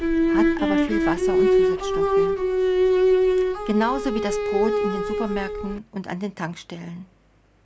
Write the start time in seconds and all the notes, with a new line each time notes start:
0.00 E4
0.58 D4
0.89 E4
1.16 F#4
1.79 G4
2.36 F#4
3.54 G#4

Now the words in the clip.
hat aber viel Wasser und Zusatzstoffe. Genauso wie das Brot in den Supermärkten und an den Tankstellen.